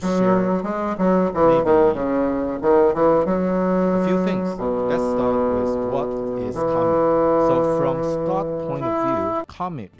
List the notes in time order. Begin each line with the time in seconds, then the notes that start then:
0.02 F#3
0.63 G#3
0.98 F#3
1.34 E3
1.64 D#3
1.93 C#3
2.61 D#3
2.93 E3
3.25 F#3
4.57 B2
6.54 E3
8.79 E4